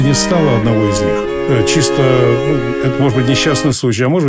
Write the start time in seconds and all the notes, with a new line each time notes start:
0.00 G3 D#4 A#4 D#5
0.33 C#5
0.63 G#3 G#4 C5
1.23 C#3 F4 C#5
2.49 C#4
3.10 C4 D#4 D#5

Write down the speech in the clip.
не стало одного из них, э, чисто, ну, это может быть несчастный случай, а может